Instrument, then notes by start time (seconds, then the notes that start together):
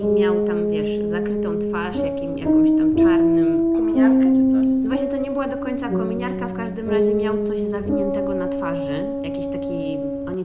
tuba
0.00 G#3
1.94 C#4
2.44 D#4
2.96 E4
3.94 C4
4.91 C#4
5.89 F#3
6.86 G#3
7.88 C#4